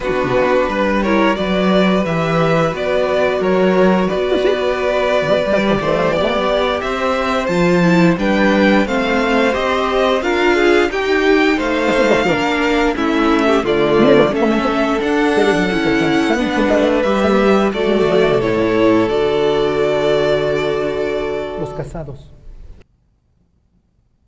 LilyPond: <<
  \new Staff \with { instrumentName = "violin" } { \time 4/4 \tempo 4 = 88 b'4. cis''8 d''4 e''4 | d''4 cis''4 d''2~ | d''2 e''4 a''4 | g''4 f''4 dis''4 f''4 |
g''4 f''2 e''4 | d''4 e''4 fis''2~ | fis''4 e''4 d''4 cis''4 | d''1 | }
  \new Staff \with { instrumentName = "violin" } { \time 4/4 fis'4 b'8 ais'8 b'2~ | b'4 ais'4 b'2~ | b'8 c''8 d''4 c''2 | b'4 c''2 ais'8 gis'8 |
g'4 c''4 ais'4 e'8. g'16 | f'4 a'2. | b'2 a'2~ | a'1 | }
  \new Staff \with { instrumentName = "viola" } { \time 4/4 d'4. e'8 fis'4 g'4 | fis'1 | g'2. f'8 e'8 | d'4 c'4 g'4 f'4 |
dis'2 d'4 cis'4 | a4 cis'4 d'4 e'4 | d'4 g'4 fis'4 e'4 | fis'1 | }
  \new Staff \with { instrumentName = "cello" } { \time 4/4 b4 g4 fis4 e4 | b4 fis4 b2 | g8 a8 b4 c'4 f4 | g4 a4 c'4 d'4 |
dis'4 a4 ais4 a4 | d4 a4 d'4 cis'4 | b8 a8 g4 a4 a,4 | d1 | }
>>